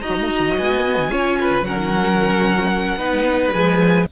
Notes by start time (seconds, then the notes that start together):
0.00 D#4 F#4 D#5 A#5
0.57 B3 G#5
1.09 C#4 F4 C#5
1.40 B4
1.61 F#3 C#4 A#4 F#5
2.95 B3 D#4 B4
3.52 F3 G#3 G#5